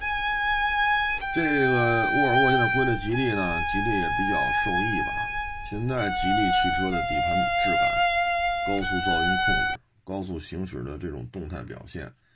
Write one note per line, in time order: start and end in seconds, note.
0.00 1.19 G#5
1.20 3.11 G5
3.12 5.97 G#5
5.97 6.91 F#5
6.91 8.81 F5
8.81 9.75 F#5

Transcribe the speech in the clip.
这个沃尔沃现在归了吉利呢，吉利也比较受益吧。现在吉利汽车的底盘质感、高速噪音控制、高速行驶的这种动态表现，